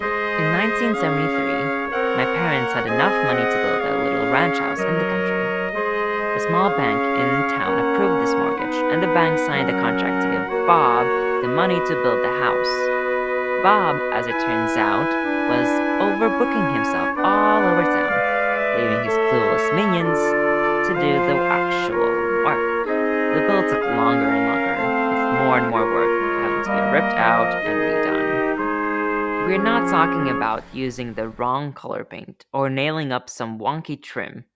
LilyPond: <<
  \new Staff \with { instrumentName = "trumpet" } { \time 4/4 \tempo 4 = 63 dis''4 f''4 fis''4 gis''8 fis''8 | f''4 dis''2 f''4 | fis''1 | dis''2. gis''4~ |
gis''2 fis''4 f''8 e''8~ | e''4 d''4 f''4 cis''4 | dis''4 f''2 cis''4 | dis''2 c''4 cis''4 | }
  \new Staff \with { instrumentName = "trumpet" } { \time 4/4 c''4 cis''2 dis''4 | cis''2 c''4 cis''4~ | cis''4 b'4 ais'4 cis''4 | b'1~ |
b'4 cis''4 d''2 | cis''4 a'4 c''4 ais'4 | gis'4. ais'8 c''4 ais'4~ | ais'4 gis'8 g'8 gis'2 | }
  \new Staff \with { instrumentName = "clarinet" } { \time 4/4 gis'2 ais'4 gis'4~ | gis'4 ais'4 gis'2 | cis'4 dis'4 cis'4 fis'4~ | fis'2. e'4~ |
e'2 d'4 b'4 | a'4 f'2. | dis'4 cis'4 c'4 f'4 | ais4 dis'2 cis'4 | }
  \new Staff \with { instrumentName = "bassoon" } { \time 4/4 gis4 cis'4 c'8 ais8 c'4 | cis'4 fis4 gis4 cis'4 | ais4 b4 fis4 ais4 | b2. e'4 |
d'4 cis'4 b4 gis4 | a4 d4 f4 ais4 | c'4 cis'4 a4 ais8 gis8 | g8 f8 dis4 gis4 f4 | }
>>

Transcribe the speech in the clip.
In 1973, my parents had enough money to build a little ranch house in the country. The small bank in town approved this mortgage, and the bank signed a contract to give Bob the money to build the house. Bob, as it turns out, was overbooking himself all over town, leaving his clueless minions to do the actual work. The build took longer and longer, with more and more work having to be ripped out and redone. We're not talking about using the wrong color paint or nailing up some wonky trim